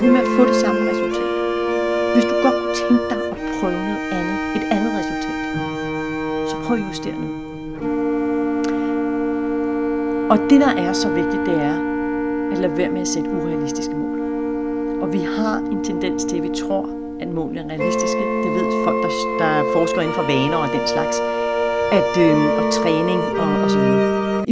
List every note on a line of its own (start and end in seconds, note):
0.00 1.11 A3
0.00 3.34 F4
0.00 1.10 C5
0.00 1.12 C5
1.10 3.33 A#3
1.10 17.78 A#4
1.10 3.32 D5
3.34 7.78 D#4
3.34 5.54 D#4
3.34 7.79 G5
5.54 7.76 D#3
7.79 17.78 A#3
7.79 17.78 D4
7.79 20.00 F5
17.78 19.99 A3
17.78 23.31 F4
17.78 20.00 C5
19.99 22.22 A#3
19.99 24.45 A#4
19.99 23.33 D5
22.27 23.35 A3
23.31 24.45 G3
23.31 24.42 G4
23.31 24.45 D#5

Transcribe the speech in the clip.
ved med at få det samme resultat. Hvis du godt kunne tænke dig at prøve noget andet, et andet resultat, så prøv at justere noget. Og det, der er så vigtigt, det er at lade være med at sætte urealistiske mål. Og vi har en tendens til, at vi tror, at målene er realistiske. Det ved folk, der, der forsker inden for vaner og den slags, at, øh, og træning og, og så videre. I